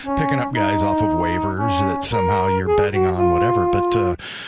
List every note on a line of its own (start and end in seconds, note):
0.00 0.52 C#4
0.52 1.54 D#4
1.54 2.06 C#4
2.11 2.63 A#4
2.63 2.89 G#4
2.89 3.13 F#4
3.13 4.15 F4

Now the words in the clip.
picking up guys off of waivers that somehow you're betting on whatever. But uh,